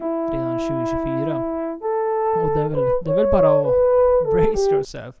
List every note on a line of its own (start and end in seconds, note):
0.00 1.80 E4
1.80 2.71 A4
2.73 3.03 B4
3.05 3.64 C#5
3.64 4.24 B4
4.24 4.54 A4
4.54 4.84 G4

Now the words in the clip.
Redan 2024. Och det är väl, det är väl bara att brace yourself.